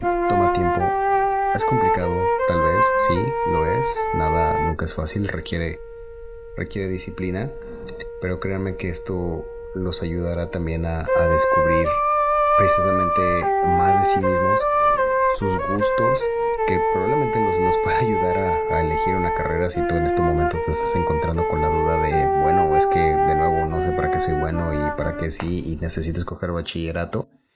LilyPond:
\new Staff \with { instrumentName = "flute" } { \time 4/4 \tempo 4 = 76 f'4 g'4 a'8 ais'8 c''4 | ais'4 a'4 ais'2~ | ais'1~ | ais'2 c''4 d''4~ |
d''4 g'4 c''8 d''8 c''8 ais'16 cis''16 | c''8 ais'8 a'2.~ | a'4 f'4 ais'4 a'4 | g'2 fis'4 d'4 | }